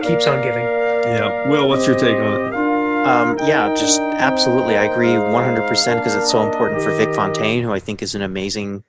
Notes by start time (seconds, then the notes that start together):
0.00 A#3 A#4 D5 F5
1.69 C4 G4 C5 D#5
2.49 D4 F4 A#4 F5
3.36 D#4 G5
3.78 D4
4.19 C4 C5
4.64 A#3
5.03 G#3 F5
5.83 A#3 D4 A#4
6.28 D#5
6.68 D#3 G4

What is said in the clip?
keeps on giving. Yeah. Will, what's your take on it? Um, yeah, just absolutely. I agree 100% because it's so important for Vic Fontaine, who I think is an amazing